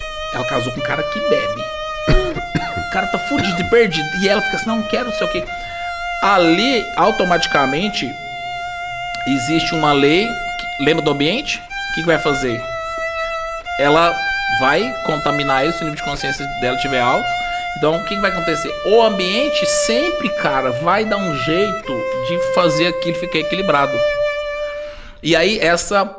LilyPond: \new Staff \with { instrumentName = "violin" } { \time 4/4 \tempo 4 = 77 dis''4 d''4 dis''4 f''4~ | f''4 g''4 dis''4 f''4~ | f''4 g''4 f''2~ | f''2. g''8 f''8 |
e''4. f''8 g''4 e''4~ | e''8 f''16 g''16 f''2 e''4 | d''2. e''4 | c''2 d''2 | }